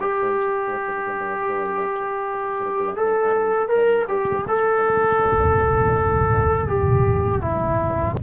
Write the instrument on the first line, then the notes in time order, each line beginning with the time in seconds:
trombone
0.00 G4
2.95 A4
3.68 A#4
4.08 G4
4.47 A4
6.67 G4
7.41 E4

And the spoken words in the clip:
na froncie sytuacja wyglądała zgoła inaczej. Oprócz regularnej armii Witermii walczyły przeciwko nam liczne organizacje paramilitarne, innymi wspomniana